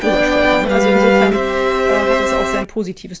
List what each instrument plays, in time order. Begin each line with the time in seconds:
0.00 cello B3, viola D4, violin D5 G5
0.64 cello G3, viola G4, violin B4 F5
1.31 cello C4, violin C5 E5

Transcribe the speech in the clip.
drüber stolpern. Ne? Also insofern äh, hat es auch sein Positives.